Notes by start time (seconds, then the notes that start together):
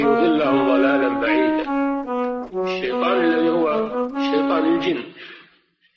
0.00 A#3
0.43 C#4
1.25 D#4
1.63 C#4
2.05 B3
2.48 F#3
2.89 B3
3.68 A3
3.89 B3
4.10 C#4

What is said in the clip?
يضلهم ضلالا بعيدا. الشيطان الذي هو شيطان الجن